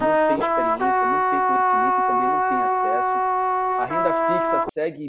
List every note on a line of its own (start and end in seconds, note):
0.00 0.38 D#4
0.40 0.79 E4
0.79 3.89 F#4
3.89 4.67 E4